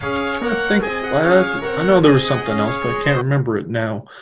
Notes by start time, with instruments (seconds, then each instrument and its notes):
0.00 double bass C#4, trombone G#4, viola C#5, oboe F5
0.39 double bass A#3, trombone A#4, oboe F#5
0.81 double bass C4, trombone G#4, viola D#5, oboe G#5
1.03 oboe F#5
1.21 double bass C#4, viola C#5, oboe F5
1.61 double bass C4, trombone A#4, oboe F#5
1.85 double bass A#3
2.02 double bass C4, trombone G#4, viola D#5, oboe G#5
2.27 oboe F#5
2.44 double bass C#4, oboe F5
2.66 viola C#5
2.83 double bass G#3, oboe D#5
3.03 viola C5
3.13 trombone F#4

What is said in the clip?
trying to think uh, I know there was something else, but I can't remember it now.